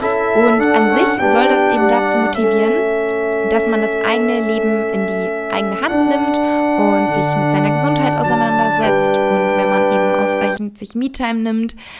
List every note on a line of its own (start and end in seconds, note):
0.00 0.58 C#4
0.00 0.57 E4
0.00 1.18 A4
0.00 0.60 E5
0.57 0.87 D4
0.57 1.17 D4
0.57 1.18 F#5
0.89 1.19 C#4
1.18 1.76 B3
1.18 2.37 D4
1.18 1.77 G4
1.18 1.76 G5
1.76 2.35 G3
1.76 2.35 D5
1.76 2.34 F#5
2.34 5.89 A3
2.34 5.87 C#4
2.34 8.82 A4
2.34 5.87 E5
5.87 10.57 D4
5.87 7.07 D4
5.87 8.22 F#5
7.07 8.24 D3
8.23 8.82 F#3
8.23 8.82 A5
8.82 10.57 G3
8.82 10.57 B4
8.82 10.57 G5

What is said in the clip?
Und an sich soll das eben dazu motivieren, dass man das eigene Leben in die eigene Hand nimmt und sich mit seiner Gesundheit auseinandersetzt und wenn man eben ausreichend sich Me-Time nimmt,